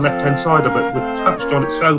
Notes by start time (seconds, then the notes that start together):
0.00 F3 C4 A4 F5
0.48 A#3 C#4 A#4
0.92 A3 C4 C5
1.17 D#5
1.36 A#3 C#4 F4 C#5
1.60 D#4 G4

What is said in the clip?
left hand side of it. We've touched on it so